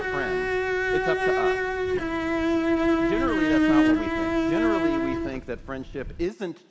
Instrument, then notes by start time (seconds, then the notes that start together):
cello
0.00 F#4
1.99 E4
3.29 D#4
3.94 E4